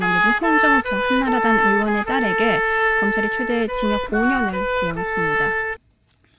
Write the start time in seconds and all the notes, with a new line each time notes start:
0.00 G#4
0.42 A4
0.84 B4
1.26 A4
1.85 G#4
2.05 A4
3.67 B4
4.12 F#4
4.52 B4
4.95 A4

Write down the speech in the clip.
넘겨진 홍정욱 전 한나라당 의원의 딸에게 검찰이 최대 징역 5년을 구형했습니다.